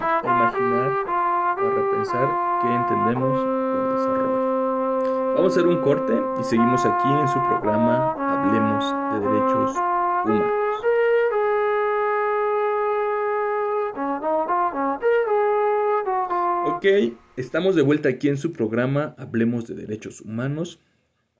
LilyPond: \new Staff \with { instrumentName = "trombone" } { \time 4/4 \tempo 4 = 114 e'8 f'8 g'4 f'4 g'4 | f'2 c'2~ | c'1~ | c'8 f'2 dis'4 cis'8~ |
cis'4. c'4 f'4 gis'8~ | gis'8 ais'4 gis'2~ gis'8~ | gis'2~ gis'8 cis'8 dis'8 f'8 | cis'8 ais'8 gis'4. fis'8 f'4 | }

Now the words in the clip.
a imaginar o a repensar qué entendemos por desarrollo. Vamos a hacer un corte y seguimos aquí en su programa Hablemos de Derechos Humanos. Ok, estamos de vuelta aquí en su programa Hablemos de Derechos Humanos.